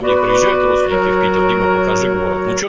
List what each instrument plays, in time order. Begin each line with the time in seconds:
0.00 bassoon B3, clarinet F#4, oboe B4, flute D5
0.89 bassoon F#3, oboe A#4, flute C#5